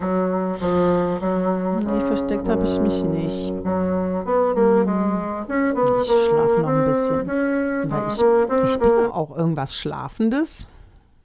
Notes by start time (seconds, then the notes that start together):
0.00 F#3
0.60 F3
1.20 F#3
1.85 C#3
2.42 F#2
3.64 F#3
4.24 B3
4.55 A#3
4.85 G#3
5.48 C#4
5.74 B3
6.07 A#3
6.64 C4
7.26 C#4
7.90 G#3
8.17 A#3
8.48 C4
8.79 A#3